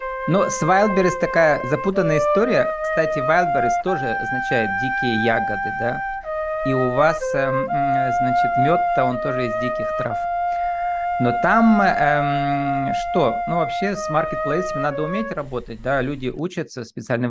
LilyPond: \new Staff \with { instrumentName = "flute" } { \time 4/4 \tempo 4 = 125 c''1 | d''4 dis''2 f''4 | g''1~ | g''4 dis''2 c''4 |
f''2. dis''4~ | dis''4 f''2.~ | f''1~ | f''4 dis''2 cis''4 | }